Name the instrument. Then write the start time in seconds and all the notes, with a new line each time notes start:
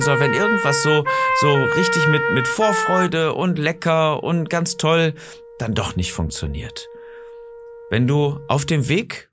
trumpet
0.00 A#4
1.05 C5
1.54 A#4
2.60 A4
3.09 A#4